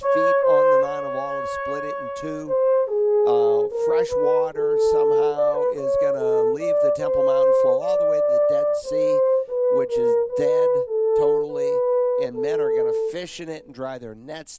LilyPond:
\new Staff \with { instrumentName = "horn" } { \time 4/4 \tempo 4 = 146 cis''4 c''4 cis''2~ | cis''2 c''4 gis'4~ | gis'4 ais'4 b'4 a'4~ | a'4 d''8 b'8 cis''4 a'4 |
d''4 c''2 d''4~ | d''4. c''4. b'4 | ais'4 b'4. a'4. | b'2 a'2 | }